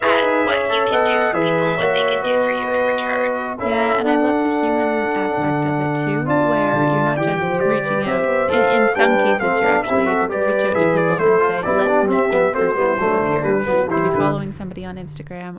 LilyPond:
<<
  \new Staff \with { instrumentName = "trumpet" } { \time 4/4 \tempo 4 = 134 e''2 fis''4 e''4~ | e''4 dis''2. | e''4 fis''2.~ | fis''2 a''2 |
g''4 d''4 e''4 f''4 | g''4 f''4 e''4 d''4 | e''8 d''8 c''4 d''4 e''4 | c''2 b'4 c''8 b'8 | }
  \new Staff \with { instrumentName = "horn" } { \time 4/4 b'4 cis''4 dis''4 b'4 | cis''4 b'2. | a'1~ | a'2 d''2~ |
d''8 c''4 b'8 c''2 | b'4 a'4 g'8 a'8 b'4~ | b'4 a'4 g'2 | fis'8 e'8 d'4. e'16 fis'16 g'4 | }
  \new Staff \with { instrumentName = "trombone" } { \time 4/4 gis'4. a'4. gis'4 | fis'1 | e'4 d'2.~ | d'2 f'2 |
g'2. a'4 | d'4 c'8 d'8 e'8 fis'8 g'4 | gis'4 e'8 f'8 e'8 d'8 c'8 b8 | c'8 b8 a4 g8 b8 e'4 | }
  \new Staff \with { instrumentName = "tuba" } { \time 4/4 e'8 dis'8 cis'4 b4 e4 | ais4 b2. | cis'4 d'2. | d2 d'4 d4 |
e8 f8 g4 c'8 b8 a4 | g4 a8 b8 c'4 g4 | e4 a4 b4 c'8 b8 | a8 g8 fis8 d8 g8 fis8 e8 d8 | }
>>